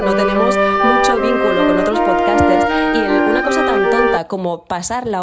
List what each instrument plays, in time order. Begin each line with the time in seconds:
0.00 bassoon G3, clarinet G4, oboe B4, flute D5
0.40 oboe D5
0.78 bassoon B3, flute G5
1.15 bassoon C4, oboe C5, flute D#5
1.55 bassoon D4
1.90 bassoon D#4, clarinet F4, oboe A#4, flute F5
2.31 bassoon D4
2.67 bassoon D#4, clarinet D#4, flute G5
3.05 bassoon D4, clarinet F4
3.41 bassoon C4, clarinet G4, oboe D#5
3.82 bassoon A#3, oboe D5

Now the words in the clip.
No tenemos mucho vínculo con otros podcasters y una cosa tan tonta como pasar la